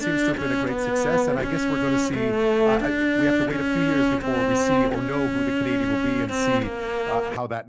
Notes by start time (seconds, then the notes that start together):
0.00 D4
0.37 C#4
0.68 B3
1.43 C#4
2.14 A3
2.79 D4
3.51 C#4
4.21 C4
4.94 C#4
6.29 C4
6.62 A#3